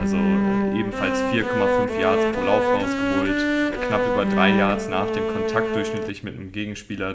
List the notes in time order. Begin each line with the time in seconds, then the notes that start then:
0.00 G3
0.91 C4
1.42 B3
1.88 A3
2.34 B3
2.80 C#4
3.26 D4
3.75 B3
4.22 G3
4.71 A3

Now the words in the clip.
Also äh, ebenfalls 4,5 Yards pro Lauf rausgeholt, knapp über 3 Yards nach dem Kontakt durchschnittlich mit einem Gegenspieler.